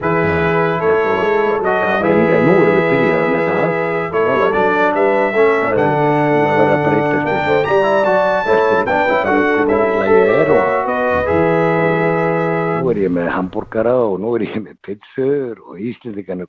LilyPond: <<
  \new Staff \with { instrumentName = "trumpet" } { \time 4/4 \tempo 4 = 149 b'2 cis''2 | dis''4 e''2.~ | e''2~ e''16 cis''4 d''8.~ | d''16 e''2 fis''4.~ fis''16~ |
fis''2 g''4 ais''4 | a''2 g''4 fis''4 | e''2. dis''4 | e''1 | }
  \new Staff \with { instrumentName = "horn" } { \time 4/4 gis'2 a'2~ | a'4 b'2.~ | b'2~ b'16 a'4.~ a'16~ | a'16 b'4 a'2~ a'8.~ |
a'2 ais'8 c''8 d''4~ | d''4 cis''4 b'4 a'4~ | a'4 cis''2 b'4~ | b'1 | }
  \new Staff \with { instrumentName = "trombone" } { \time 4/4 e'1 | fis'4 gis'2.~ | gis'2~ gis'16 e'4 d'8.~ | d'4~ d'16 cis'4 d'4.~ d'16~ |
d'2. g'8 e'8 | fis'4 e'4 d'8 e'8 fis'4 | e'4 a'8 g'8 fis'2 | gis'1 | }
  \new Staff \with { instrumentName = "tuba" } { \time 4/4 e2 a4 gis4 | fis4 e2.~ | e2~ e16 a8 g8 fis8.~ | fis16 g4 a4 d4.~ d16~ |
d4 d'4 ais8 a8 g4 | fis4 a4 b8 cis'8 d'4 | cis'4 a4 ais4 b4 | e1 | }
>>